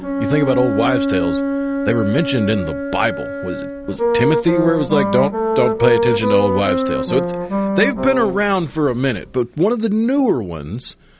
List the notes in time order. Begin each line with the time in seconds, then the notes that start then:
0.00 C#4
3.98 A#3
4.45 F3
4.88 G3
5.31 A3
5.78 A#3
6.19 B3
6.63 C4
7.06 F3
7.48 G3
7.95 C3